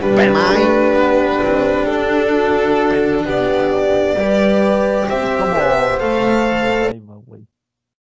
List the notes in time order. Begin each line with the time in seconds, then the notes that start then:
0.00 G3 D4 G4 B4
0.52 A3
0.93 B3
1.41 C4
1.85 D4 A4
2.31 F#4
3.25 B3 G4 D5
4.15 G3 G4 B4
5.08 C4 C5 E5
5.58 B3
5.99 A3 A4 F5